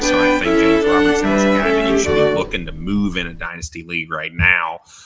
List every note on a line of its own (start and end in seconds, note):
0.00 0.41 B3
0.00 0.41 D4
0.00 0.42 B4
0.00 0.42 G5
0.43 0.80 C#4
0.43 0.84 E4
0.43 1.25 A4
0.43 0.84 E5
0.80 1.21 D4
0.80 1.62 D4
0.80 1.23 F#5
1.22 1.62 G3
1.22 1.63 B4
1.22 2.04 E5
1.62 2.03 A3
1.62 2.03 C#4
1.62 1.83 A4
1.87 2.06 G4
2.03 2.43 D3
2.03 2.45 A3
2.03 2.46 F#4
2.03 2.44 D5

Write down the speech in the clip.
So I think James Robinson is a guy that you should be looking to move in a dynasty league right now